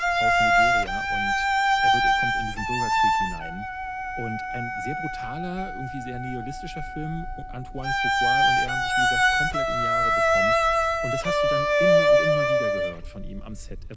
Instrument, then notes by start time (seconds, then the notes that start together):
violin
0.00 F5
0.86 G5
2.56 A5
3.40 F#5
7.82 G5
8.67 F#5
9.53 E5
11.24 D5